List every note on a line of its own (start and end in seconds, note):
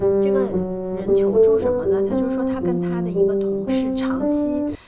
0.00 0.50 G3
0.52 1.04 F#3
1.06 1.33 G3
1.33 1.59 A3
1.61 1.83 B3
1.83 2.10 G3
2.10 2.61 C4
2.61 3.14 F3
3.14 3.66 G3
3.66 4.19 C4
4.19 4.72 D4